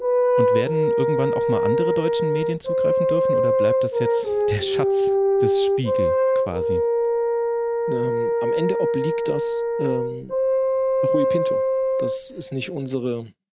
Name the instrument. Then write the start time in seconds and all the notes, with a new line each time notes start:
horn
0.00 B4
0.65 A#4
2.64 C5
3.92 A#4
4.24 G#4
4.58 G4
5.83 C5
6.52 A#4
10.29 C5